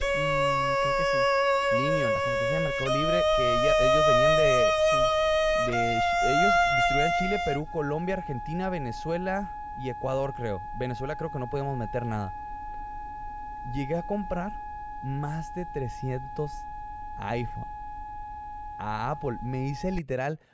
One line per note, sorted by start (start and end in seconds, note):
0.00 2.86 C#5
2.86 5.71 D#5
5.71 7.59 F5
7.59 19.97 G#5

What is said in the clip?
Mm, creo que sí. Linio, la competencia de Mercado Libre, que ella- ellos venían de, Sí. de... Ellos distribuían Chile, Perú, Colombia, Argentina, Venezuela y Ecuador, creo. Venezuela creo que no podíamos meter nada. Llegué a comprar más de 300 iPhone. A Apple. Me hice literal